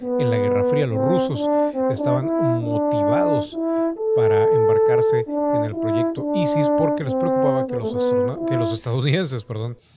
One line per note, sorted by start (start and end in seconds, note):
0.00 0.88 B3
0.88 1.32 C4
1.33 1.73 D4
1.73 1.94 C4
1.97 2.19 D4
2.19 2.61 E4
2.61 3.48 D4
3.52 3.96 E4
3.96 5.26 A4
5.26 5.70 D4
5.71 6.15 E4
6.15 7.02 D4
7.02 7.67 C4
7.67 7.78 B3
7.80 7.89 A3
7.89 8.33 B3
8.35 8.79 E4